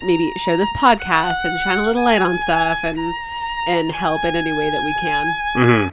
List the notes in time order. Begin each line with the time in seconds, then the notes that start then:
0.00 A#5
0.99 F#5
1.95 G#5
2.96 A#5
3.93 G#5